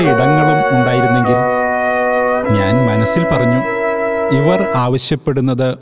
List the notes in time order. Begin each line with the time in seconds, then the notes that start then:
0.00 A#3 F#4 C#5 F#5
1.24 B3 B4 D#5
2.43 C#4 E4 E5
3.64 A#4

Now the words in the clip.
ഇടങ്ങളും ഉണ്ടായിരുന്നെങ്കിൽ. ഞാൻ മനസ്സിൽ പറഞ്ഞു ഇവർ ആവശ്യപ്പെടുന്നത്